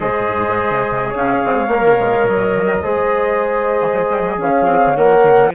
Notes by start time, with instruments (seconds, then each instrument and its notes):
0.00 bassoon G#3, trombone G#4, horn C5, flute D#5
1.09 horn C#5
1.15 bassoon C#4, flute F5
1.44 bassoon C4
1.67 bassoon A#3, trombone A#4
1.99 bassoon G#3
2.27 bassoon F#3, flute D#5
2.82 bassoon G#3, trombone G#4, horn C5
4.37 bassoon C#4, horn C#5, flute F5
4.65 bassoon C4
4.96 bassoon A#3, trombone A#4, flute F#5